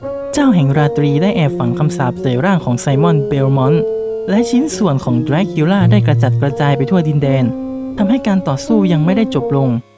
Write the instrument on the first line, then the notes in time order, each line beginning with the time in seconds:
tuba
0.02 C#4
0.37 C4
0.74 A#3
1.45 F3
2.16 F#3
2.90 G#3
3.61 A3
4.34 A#3
4.70 F#3
5.05 D#3
5.40 F3
5.79 A#2
6.47 A#3
7.23 C4
7.97 C#4
8.67 D4
9.04 C4
9.38 A#3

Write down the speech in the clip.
เจ้าแห่งราตรีได้แอบฝังคำสาปใส่ร่างของไซมอนเบลมอนต์และชิ้นส่วนของดรากูล่าได้กระจัดกระจายไปทั่วดินแดนทำให้การต่อสู้ยังไม่ได้จบลง